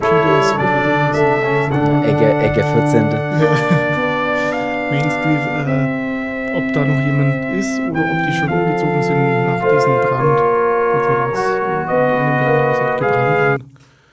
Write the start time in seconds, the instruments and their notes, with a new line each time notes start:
0.00 tuba A3, trombone E4, horn A4, trumpet C#5
0.27 tuba G3
0.57 tuba F#3, trombone D4, trumpet D5
0.84 tuba D3
1.13 tuba A3, trumpet E5
1.42 trombone C#4
1.71 tuba D3, trombone D4, trumpet F#5
3.39 tuba A#3, horn G4, trumpet D5
3.95 tuba B3
4.52 trumpet F5
5.65 tuba C4, trombone C4, trumpet E5
7.92 tuba E3, trumpet G5
8.47 tuba F3, horn A4, trumpet F5
9.60 tuba A3, trombone F4, horn C5
10.18 tuba A#3, horn A#4, trumpet C#5
11.32 tuba F#3, trombone F#4
11.87 tuba B3, horn B4, trumpet D#5
12.45 tuba A#3
13.00 tuba G#3, trombone G#4, trumpet F5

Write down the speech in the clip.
Peters, was weiß ich, was sie da heißt. Noch ja, Ecke, Ecke 14. Ja. Main Street, äh, ob da noch jemand ist oder ob die schon umgezogen sind nach diesem Brand. Also da hat es in einem Krankenhaus halt gebrannt und